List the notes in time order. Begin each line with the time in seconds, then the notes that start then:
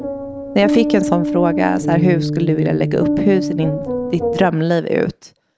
0.00 C#4
0.61 D4
1.80 D3
2.99 D4
3.61 C#4
3.86 B3
4.19 A#3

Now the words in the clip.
när jag fick en sån fråga, så här, hur skulle du vilja lägga upp, hur ser din, ditt drömliv ut